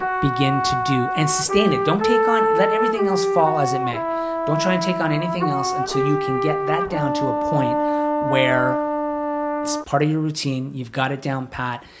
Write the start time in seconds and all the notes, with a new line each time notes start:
0.00 F#4
1.49 G4
1.99 A4
2.96 G4
3.45 F#4
3.93 E4
5.40 F#4
5.90 G4
6.89 D4